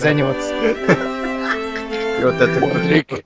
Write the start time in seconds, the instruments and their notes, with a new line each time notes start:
0.00 cello B3, viola D4, violin G4 D5
0.73 viola C4, cello C4, violin E5
1.50 cello A3, violin A4
1.90 violin F5
2.25 cello E3, violin G4 G5
2.64 cello F3, violin A4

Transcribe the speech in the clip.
2018. Jó, tehát akkor Modric.